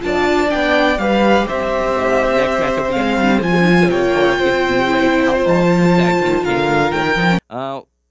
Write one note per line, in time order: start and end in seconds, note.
0.00 0.52 D4
0.00 0.48 F4
0.00 1.01 D5
0.00 0.50 A5
0.48 0.97 B3
0.48 0.96 D4
0.48 0.98 G5
0.97 1.46 G3
0.97 2.92 G4
0.97 1.46 B4
0.97 1.46 F5
1.46 2.95 C4
1.46 3.88 C5
1.46 2.91 E5
2.91 3.17 G#3
2.91 3.41 C4
2.91 3.39 F5
3.17 3.40 G3
3.40 3.89 F3
3.40 4.86 F4
3.40 3.90 G#5
3.90 4.39 A#3
3.90 4.38 C#5
3.90 5.47 G5
4.38 5.46 C4
4.38 6.43 C5
4.86 5.33 E4
5.33 7.15 F4
5.46 6.18 F3
5.46 6.44 A5
6.19 6.43 D#3
6.43 6.91 D3
6.43 7.39 A#4
6.43 6.91 F5
6.91 7.15 D#3
6.91 7.39 G5
7.15 7.39 F3
7.15 7.28 D#4
7.29 7.39 C#4